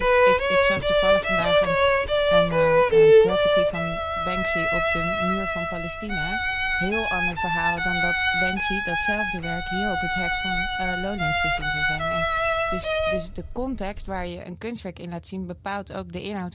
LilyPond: \new Staff \with { instrumentName = "violin" } { \time 4/4 \tempo 4 = 145 b'4 cis''4 d''4 e''8 d''8 | cis''4 d''4 b'4 a'4 | d''4 e''2.~ | e''2~ e''8. fis''4~ fis''16~ |
fis''8. gis''4 a''4 fis''4~ fis''16~ | fis''8. gis''2 fis''4~ fis''16~ | fis''2. f''4 | fis''4 e''2 dis''4 | }